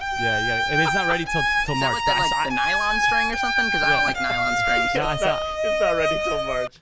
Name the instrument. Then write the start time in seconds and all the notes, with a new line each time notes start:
violin
0.00 G5
1.26 G#5
1.67 A#5
2.50 G#5
3.32 G5
4.14 F5
5.02 D#5